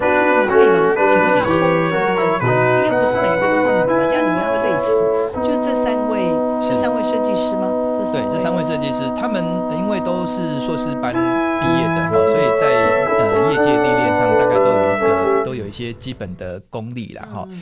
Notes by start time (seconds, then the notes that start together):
0.00 B3 D4 F#4 B4
0.48 A3 C#4 F#4
0.95 G3 D4 B4
1.19 F#3
1.43 E3 G4 C#5
1.90 F#3 F#4 A#4
2.16 E4
2.40 B2 F#4 B4
2.46 D#4
2.88 B3 B4 F#5
3.14 C#4 E4
3.40 D#4 F#4
3.63 B3 D#4
3.87 E4 G#5
4.11 D#4
4.34 C#4 C#5
4.62 B3
4.83 A3 F#5
5.31 B3 D#4 B4
11.12 E4 G#5
11.63 E3
12.09 A3 C#5 E5
12.60 A4
12.82 B3
13.06 C#4 E4 A4
13.31 A3 C#4
13.53 D4 F#5
13.79 C#4
14.03 B3 B4
14.28 A3
14.51 G3 E5
14.98 A3 C#4 A4
15.22 G4